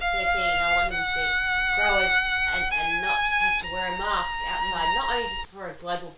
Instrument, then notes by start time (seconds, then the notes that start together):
violin
0.00 F5
0.90 F#5
2.71 G#5
3.62 A#5